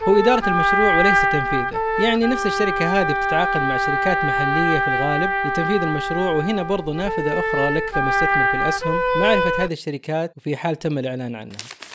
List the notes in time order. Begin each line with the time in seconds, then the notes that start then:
0.00 A4
0.41 G4
1.72 A4
2.21 G4
7.05 A4
7.92 G4
8.81 B4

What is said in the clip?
هو إدارة المشروع وليس تنفيذه. يعني نفس الشركة هذه بتتعاقد مع شركات محلية في الغالب لتنفيذ المشروع وهنا برضو نافذة أخرى لك كمستثمر في الأسهم. معرفة هذه الشركات وفي حال تم الإعلان عنها.